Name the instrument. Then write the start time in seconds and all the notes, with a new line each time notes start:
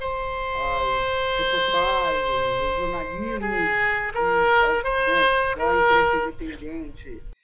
oboe
0.00 C5
3.40 G#4
4.14 A#4
4.83 C5
5.58 A#4